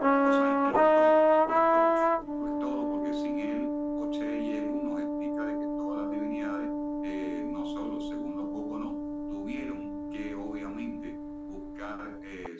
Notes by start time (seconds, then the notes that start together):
0.00 C#4
0.75 D#4
1.48 E4
2.21 D4